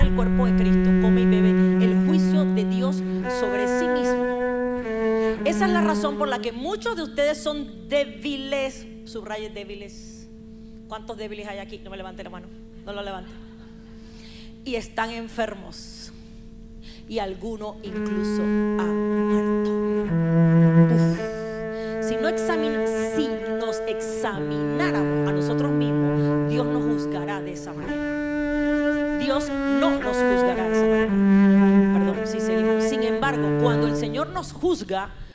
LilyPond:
\new Staff \with { instrumentName = "cello" } { \time 4/4 \tempo 4 = 56 fis2. b4~ | b8 a8 gis4 a2~ | a1~ | a1~ |
a8. gis2 e4 a16~ | a2~ a8. d4~ d16~ | d2 d'4. cis'8 | b8 a8 g4 a4 d4 | }